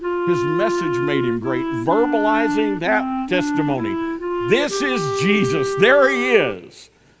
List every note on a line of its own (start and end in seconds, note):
0.00 1.40 F4
1.40 1.86 E4
1.86 2.80 D4
2.83 3.28 C4
3.28 3.75 D4
3.75 4.18 E4
4.18 4.65 F4
4.68 6.55 G4